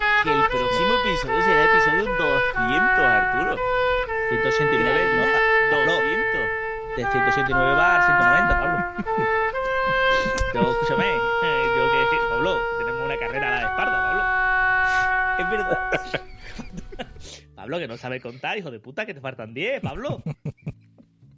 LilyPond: \new Staff \with { instrumentName = "oboe" } { \time 4/4 \tempo 4 = 118 gis'8 a'8 b'4. a'4. | b'4 fis'2 b'4 | a'1~ | a'4.~ a'16 g'4 f'4~ f'16~ |
f'4.~ f'16 a'4 c''4~ c''16~ | c''8. ais'2.~ ais'16~ | ais'2~ ais'16 gis'8 fis'4~ fis'16~ | fis'1 | }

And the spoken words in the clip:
que el próximo episodio será episodio 200, Arturo. 189, no, Gravina, Pa- Pablo. 200. De 189 va al 190, Pablo. yo, escúchame, yo que, Pablo, que tenemos una carrera a la espalda, Pablo. Es verdad. Pablo, que no sabe contar, hijo de puta, que te faltan 10, Pablo.